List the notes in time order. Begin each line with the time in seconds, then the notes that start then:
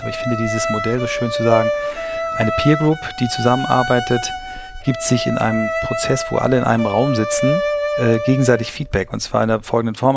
0.00 E5
0.97 D5
1.95 E5
2.90 F#5
4.85 E5
6.77 D5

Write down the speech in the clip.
Aber ich finde dieses Modell so schön zu sagen, eine Peer Group, die zusammenarbeitet, gibt sich in einem Prozess, wo alle in einem Raum sitzen, äh, gegenseitig Feedback. Und zwar in der folgenden Form.